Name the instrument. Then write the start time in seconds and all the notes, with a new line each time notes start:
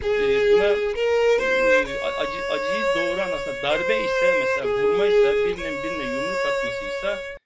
violin
0.02 G#4
0.95 A#4
1.38 C5
1.85 C#5
3.69 C5
4.62 G#4
5.57 C#5